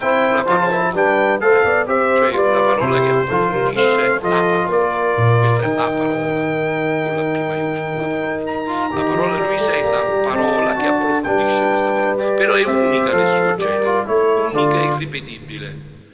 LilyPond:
<<
  \new Staff \with { instrumentName = "trumpet" } { \time 4/4 \tempo 4 = 128 g''4 a''4 g''4 f''4 | e''4 d''4 c''2 | f''4 dis''4 d''2 | g''1~ |
g''2 ais''2~ | ais''2 a''2 | g''2 d''4 e''4 | f''4 d''4 cis''4 d''4 | }
  \new Staff \with { instrumentName = "horn" } { \time 4/4 c''2 b'4 c''8 d''8 | c''4 b'4 g'4 a'8 ais'8 | c''4 a'4 ais'2~ | ais'1~ |
ais'2. dis''4 | d''2 dis''4 d''8 a'8 | b'2. c''4~ | c''4 ais'4 a'2 | }
  \new Staff \with { instrumentName = "trombone" } { \time 4/4 e'4 f'8 e'8 d'4 a'4 | g'4 f'4 e'4 f'4 | c'4 f'2. | dis'1~ |
dis'2~ dis'8 f'8 g'4~ | g'2. fis'4 | d'2 g'2 | a'4 g'8 f'8 e'4 f'4 | }
  \new Staff \with { instrumentName = "tuba" } { \time 4/4 c'4 f4 g4 a8 b8 | c'4 g4 c4 f8 g8 | a4 f4 ais4 ais,4 | dis1~ |
dis4 dis'2 dis8 f8 | g8 a8 ais8 g8 c'4 d'4 | g2. c'4 | f4 g4 a4 d4 | }
>>